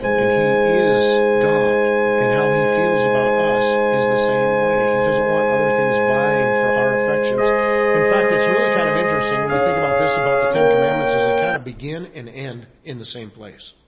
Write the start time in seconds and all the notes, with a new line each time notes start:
0.00 G#3 D#4 C5 G#5
7.37 G#4 D#5
9.48 C#4 C#5 F5
10.53 A#3 A#4 G5